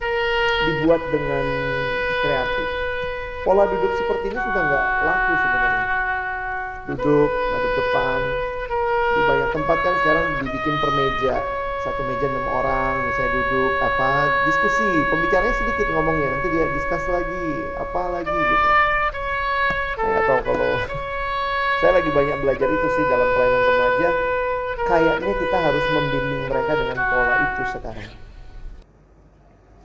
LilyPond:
\new Staff \with { instrumentName = "oboe" } { \time 4/4 \tempo 4 = 69 ais'4 b'2. | ais'4 fis'2. | b'2 ais'4 cis''4 | dis''4 cis''2.~ |
cis''1~ | cis''4 d''4 cis''4 a'8 b'8 | cis''2 b'2~ | b'8 ais'8 b'4. ais'8 fis'4 | }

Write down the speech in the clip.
dibuat dengan kreatif. Pola duduk seperti ini sudah nggak laku sebenarnya. Duduk ngadep depan. Di banyak tempat kan sekarang dibikin per meja. Satu meja enam orang misalnya duduk apa diskusi pembicaranya sedikit ngomongnya nanti dia diskus lagi apa lagi gitu saya nggak tahu kalau Saya lagi banyak belajar itu sih dalam pelayanan remaja. Kayaknya kita harus membimbing mereka dengan pola itu sekarang.